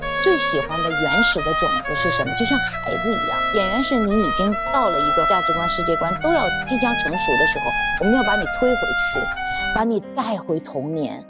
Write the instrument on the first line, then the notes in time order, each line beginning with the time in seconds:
oboe
0.01 C#5
0.69 D#5
0.89 F5
1.37 D#5
1.84 C#5
2.25 F#5
2.72 E5
4.09 D#5
4.51 E5
6.20 F#5
6.66 G#5
7.12 A5
7.55 G#5
8.02 F#5
8.45 F5
9.35 F#5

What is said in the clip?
最喜欢的原始的种子是什么？就像孩子一样，演员是你已经到了一个价值观、世界观都要即将成熟的时候，我们要把你推回去，把你带回童年。